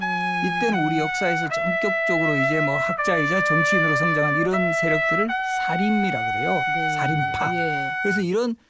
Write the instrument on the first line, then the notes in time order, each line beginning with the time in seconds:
trumpet
0.00 G#5
0.73 F#5
1.50 E5
2.97 D5
4.52 E5
5.28 F#5